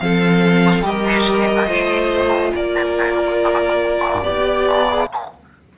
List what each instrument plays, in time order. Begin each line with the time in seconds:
0.00 cello F3, viola C4, violin A4 F5
0.82 cello G3, viola G4, violin A#4 D#5
1.67 cello A3, viola F4, violin C5
2.54 cello A#3, violin A#4 D5
4.22 cello B3, viola G4, violin D5
4.89 viola G#4